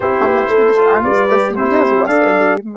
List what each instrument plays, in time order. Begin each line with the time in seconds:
0.00 tuba C4, trombone E4, horn G4, trumpet C5
0.25 tuba B3
0.48 tuba A3, horn A4
0.76 trombone F4
1.02 tuba G3, horn B4, trumpet D5
1.28 trombone G4
1.55 tuba C4, trombone E4, horn G4, trumpet C5
2.06 tuba D4, trombone A4, horn D5, trumpet F5